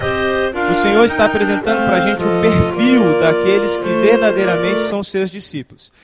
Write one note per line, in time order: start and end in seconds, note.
0.00 0.53 C4
0.00 0.52 G4
0.00 0.54 C5
0.00 0.52 D#5
0.52 1.07 D4
0.52 1.06 F4
0.52 1.63 A#4
0.52 1.07 F5
1.07 1.34 D#4
1.07 1.62 D#4
1.07 1.62 G5
1.35 1.63 D4
1.64 2.17 A3
1.64 2.16 C4
1.64 2.19 C5
1.64 2.18 F5
2.16 2.72 F3
2.16 4.89 F4
2.16 2.73 A4
2.16 2.73 D#5
2.73 3.82 A#3
2.73 3.81 A#4
2.73 3.84 D5
3.81 4.37 A3
3.81 4.35 C5
3.81 4.39 C5
4.35 4.62 A#3
4.35 4.89 A#4
4.35 4.92 D5
4.62 4.90 A3